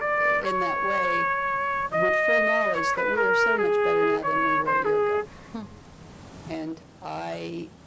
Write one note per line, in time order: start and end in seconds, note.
0.00 0.42 D5
0.43 1.91 C#5
1.91 2.74 D#5
2.74 2.95 C#5
2.96 3.16 B4
3.16 3.57 A#4
3.57 4.21 G#4
4.23 4.65 C#5
4.66 4.84 C5
4.84 5.26 G#4